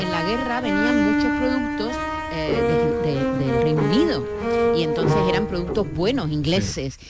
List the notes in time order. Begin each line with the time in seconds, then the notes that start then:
0.00 D#4
0.63 D4
1.86 D#4
2.52 A#3
3.15 C4
3.46 A#3
3.80 G#3
4.41 A#3
5.06 D#3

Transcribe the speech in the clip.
en la guerra venían muchos productos eh, de Gi- de- del Reino Unido. Y entonces eran productos buenos, ingleses.